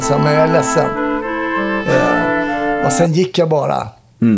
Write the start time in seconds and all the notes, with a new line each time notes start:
0.00 A3 C4 E4 A4
0.91 D4 B4
1.20 E4 A4 C5
1.55 G3
1.84 F3 D4 D5
2.13 E3 E5
2.46 D3 F5
2.77 C4